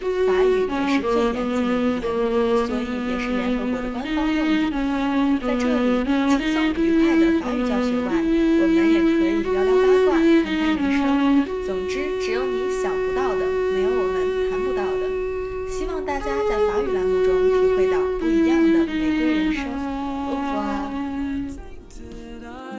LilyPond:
\new Staff \with { instrumentName = "viola" } { \time 4/4 \tempo 4 = 89 fis'4 cis'8 ais8 b4 ais4 | b2 dis'4 cis'4 | b4 cis'8 dis'8 e'4 b4 | e'2 fis'4 e'8 dis'8 |
cis'4 fis'2.~ | fis'1 | gis'4 fis'2 e'4 | dis'4 cis'2. | }